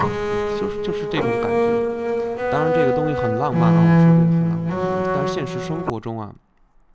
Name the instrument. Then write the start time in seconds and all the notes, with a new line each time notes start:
double bass
0.00 G#3
1.20 A#3
2.37 B3
3.52 E3
4.70 F#3